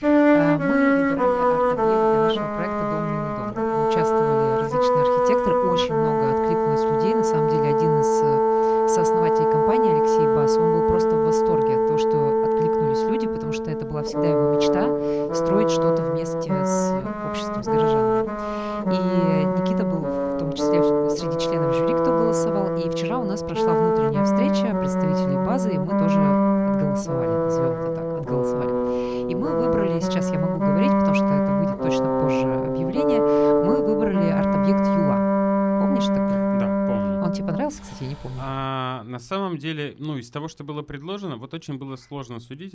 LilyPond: \new Staff \with { instrumentName = "bassoon" } { \time 4/4 \tempo 4 = 51 d'8 cis'8 b8 a8 gis4 a4 | b4 a2.~ | a1 | d4 e4 fis8 gis8 a8 gis8 |
fis4 cis8 d8 e2 | a8 g8 fis4 g4 e4 | b,4 e8 fis8 g4 c4 | d4 g2. | }